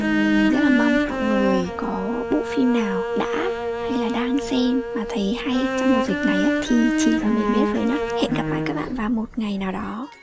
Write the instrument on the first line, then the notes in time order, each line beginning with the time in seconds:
cello
0.00 D#4
0.53 D4
1.09 C4
1.64 A#3
5.52 C4
6.09 D4
6.65 D#4
7.22 G#3
7.75 A#3
8.29 D#3